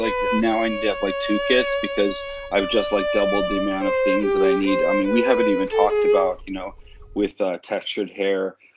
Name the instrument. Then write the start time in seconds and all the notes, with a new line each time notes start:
violin
0.00 B4
0.43 C#5
2.57 D5
3.80 C5
4.22 G4
4.64 C5
5.04 B4
5.70 A4
5.89 G#4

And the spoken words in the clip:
like now I need to have like two kits because I've just like doubled the amount of things that I need. I mean, we haven't even talked about, you know, with uh, textured hair,